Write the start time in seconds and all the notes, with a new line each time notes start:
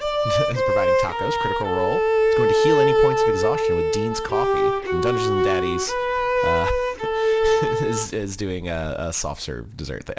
0.00 D5
0.55 C5
1.11 A#4
1.64 A4
4.29 G4
4.86 F#4
5.87 B4
6.98 A4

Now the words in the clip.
is providing tacos. Critical Role is going to heal any points of exhaustion with Dean's Coffee, and Dungeons and Daddies. Uh, is is doing a, a soft serve dessert thing.